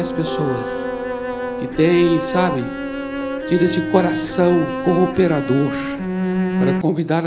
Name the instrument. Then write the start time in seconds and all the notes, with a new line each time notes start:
cello
0.00 B3
1.75 C4
2.58 C#4
3.41 D#4
4.30 C4
5.15 C#4
5.98 F#3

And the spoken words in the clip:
as pessoas, que têm, sabe, tido esse coração cooperador para convidar